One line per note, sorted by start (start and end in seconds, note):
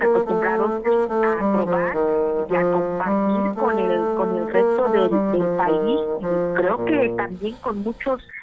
0.00 0.25 A#3
0.25 0.80 A3
0.84 1.08 A#3
1.08 1.35 A3
1.39 1.65 G3
1.65 1.92 F3
1.92 2.47 D#3
2.49 3.04 F3
3.05 3.55 G3
3.55 4.51 A3
4.52 4.80 A#3
4.83 5.10 A3
5.10 5.37 G3
5.37 5.64 F3
5.64 6.19 D#3
6.22 6.75 F3
6.75 7.30 A#2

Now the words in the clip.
acostumbrados a probar y a compartir con el con el resto del, del país y creo que también con muchos